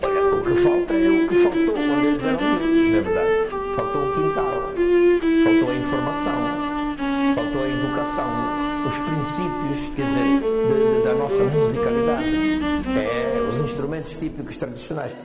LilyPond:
\new Staff \with { instrumentName = "viola" } { \time 4/4 \tempo 4 = 138 g'4 f'4 e'4 f'8 e'8 | d'4 c'8 d'8 e'4 a'4 | g'2. f'4 | e'4 d'2. |
cis'4 d'2.~ | d'2. cis'4 | a2 g8 a8 ais4 | dis'4 d'8 c'8 ais2 | }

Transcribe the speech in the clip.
Olha, o que falta é o que faltou quando eles eram miúdos, na verdade. Faltou o quintal, faltou a informação, faltou a educação, os princípios, quer dizer, de, de, da nossa musicalidade. É, os instrumentos típicos tradicionais.